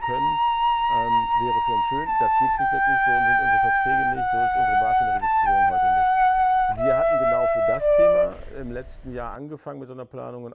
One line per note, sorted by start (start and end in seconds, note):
0.00 2.06 A#5
2.06 2.57 A5
2.57 4.14 G5
4.14 5.18 F#5
5.21 5.45 A5
5.45 5.70 G5
5.70 6.74 F#5
6.76 7.79 E5
7.79 8.31 D5